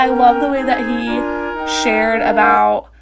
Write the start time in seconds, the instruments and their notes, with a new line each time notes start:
0.00 bassoon A#3, clarinet C#4, oboe A#4, flute G5
0.51 bassoon C4, clarinet D#4, oboe G#4, flute G#5
1.05 bassoon D4, clarinet F4, oboe A#4
1.53 bassoon D#4, clarinet D#4, flute G5
2.08 bassoon A#3, clarinet D4, flute F5
2.34 oboe G#4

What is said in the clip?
I love the way that he shared about